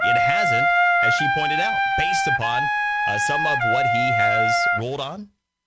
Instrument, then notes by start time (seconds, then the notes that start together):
trumpet
0.00 F5
1.18 G5
2.41 G#5
3.60 F5